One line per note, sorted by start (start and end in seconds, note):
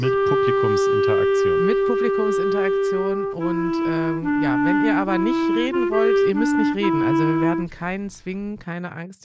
0.00 3.37 G4
3.37 4.21 E4
4.21 5.05 D4
5.05 5.69 E4
5.70 5.90 F4
5.90 6.32 G4
6.32 6.75 D4
6.80 7.64 E4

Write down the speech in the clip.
mit Publikumsinteraktion. mit Publikumsinteraktion und ähm, ja, wenn ihr aber nicht reden wollt, ihr müsst nicht reden. Also wir werden keinen zwingen, keine Angst.